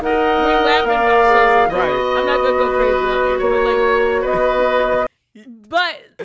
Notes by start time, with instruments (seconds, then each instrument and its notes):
0.00 bassoon D#4, clarinet A#4, oboe D#5, flute F#5
0.83 bassoon A#3, oboe D5, flute F5
1.26 clarinet G#4
1.68 bassoon B3, clarinet F#4, oboe D#5, flute D#5
2.57 oboe B4
3.38 bassoon A#3, oboe C#5, flute C#5
4.21 bassoon B3, oboe B4, flute D#5